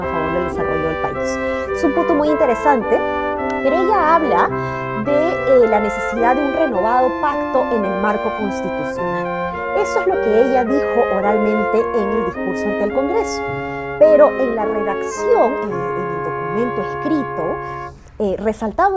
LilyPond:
<<
  \new Staff \with { instrumentName = "trumpet" } { \time 4/4 \tempo 4 = 107 c''4 d''4 e''4 d''4 | c''4 d''4 e''4 d''4 | c''4 e''4 f''4 g''4 | a''2 g''2 |
a''8 g''8 f''4 g''4 dis''4 | f''4 cis''4 dis''4 f''4~ | f''4 dis''4 cis''4 c''4 | cis''1 | }
  \new Staff \with { instrumentName = "horn" } { \time 4/4 g'2 c''4 b'4 | a'4 g'2.~ | g'4 c''2.~ | c''4 d''2 c''4~ |
c''4 cis''2 c''4~ | c''4 ais'4 gis'2~ | gis'4. fis'8 e'8 fis'8 gis'4~ | gis'1 | }
  \new Staff \with { instrumentName = "trombone" } { \time 4/4 e'4 g'2~ g'8 f'8 | e'4 d'4. c'4 b8 | e'4 g'4 a'4 g'4 | f'2. e'4 |
f'2 ais'4 gis'4 | f'2 dis'4 cis'4~ | cis'4 c'4 cis'4 dis'4 | f'1 | }
  \new Staff \with { instrumentName = "tuba" } { \time 4/4 c'4 b4 c'4 g4 | a4 b4 c'4 g4 | c4 c'8 b8 a4 e'4 | f'8 e'8 d'8 c'8 ais4 c'4 |
f4 ais4 g4 gis4 | a4 ais4 c'4 cis'4 | cis4 gis4 a4 gis4 | cis1 | }
>>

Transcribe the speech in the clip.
a favor del desarrollo del país. Es un punto muy interesante, pero ella habla de eh, la necesidad de un renovado pacto en el marco constitucional. Eso es lo que ella dijo oralmente en el discurso ante el Congreso pero en la redacción, eh, en el documento escrito, eh, resaltado